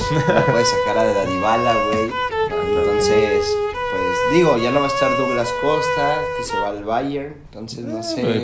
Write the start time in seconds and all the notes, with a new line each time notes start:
0.00 B4
1.25 C#5
2.10 B4
2.30 A4
2.50 G#4
3.73 B4
4.57 C#5
5.42 B4
6.48 A#4